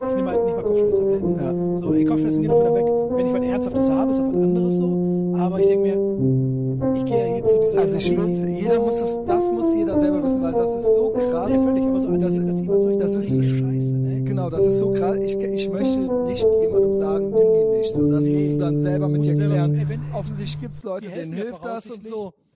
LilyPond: \new Staff \with { instrumentName = "tuba" } { \time 4/4 \tempo 4 = 97 c'8 ais8 gis8 g8 f4 dis4 | ais4 b4 c'4 f4~ | f4 g4 c4 c'8 ais8 | a8 g8 f4 ais4 f'8 e'8 |
d'8 c'8 ais8 a8 b8 c'4 f8~ | f8 g4 c2 g8~ | g4. c'8 b8 a8 g4 | a4 d2. | }